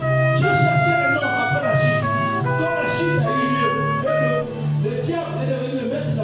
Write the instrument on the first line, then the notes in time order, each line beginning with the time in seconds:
trumpet
0.00 D#5
0.41 F5
1.20 F#5
1.61 D#5
2.01 C#5
2.45 B4
3.24 C#5
4.05 D#5